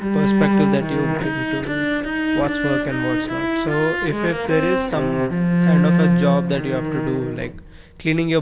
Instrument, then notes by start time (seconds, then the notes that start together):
cello
0.00 G3
0.80 D#3
1.23 D#4
1.66 D4
2.04 D#4
2.46 D4
2.89 D#4
3.28 E4
3.69 F4
4.10 G#3
4.30 A#3
4.49 C4
4.94 C3
5.30 F3
6.57 D#3